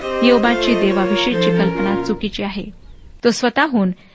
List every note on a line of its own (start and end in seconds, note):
0.00 0.43 C4
0.00 0.43 G4
0.00 1.09 C5
0.00 0.43 D#5
0.43 0.87 A3
0.43 1.30 F4
0.43 0.65 F5
0.65 0.87 D#5
0.87 1.30 A#3
0.87 1.32 C#5
1.09 1.31 A#4
1.30 1.73 F3
1.30 1.53 D#4
1.30 1.75 A4
1.30 1.54 C5
1.53 2.18 C#4
1.53 2.20 A#4
1.73 2.17 A#2
1.73 2.19 F4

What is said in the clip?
योबाची देवाविषयीची कल्पना चुकीची आहे. तो स्वतःहून